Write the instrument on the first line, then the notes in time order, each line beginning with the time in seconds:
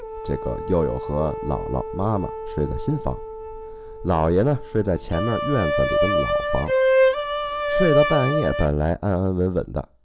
violin
0.00 A4
5.12 D5
6.67 C5
7.13 D5